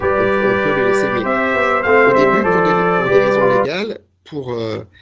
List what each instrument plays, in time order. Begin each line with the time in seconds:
0.00 tuba G3, trombone G4, horn B4, trumpet D5
1.22 tuba C4, horn C5, trumpet E5
1.54 tuba B3
1.82 tuba A3, trombone C4, trumpet F5
2.13 tuba G3, trumpet E5
2.43 tuba F3, trombone A4, trumpet D5
3.05 tuba G3, trombone G4, horn B4
3.39 trombone F4